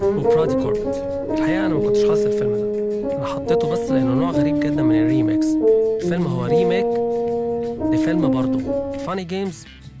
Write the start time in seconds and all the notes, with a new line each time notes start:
0.00 G#3
0.23 A#3
0.46 C4
0.64 G#3
0.84 C#4
1.29 D#4
1.75 G#3
3.02 C#4
3.46 A#3
3.87 C4
4.32 D4
4.75 D#4
5.61 A3
6.02 F3
6.47 A#3
7.80 D#4
8.20 C4
8.65 C#4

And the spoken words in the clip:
وبرادي كوربت. الحقيقة أنا ما كنتش حاطط الفيلم ده. أنا حطيته بس لأنه نوع غريب جدا من ال remakes. الفيلم هو remake لفيلم برضه Funny Games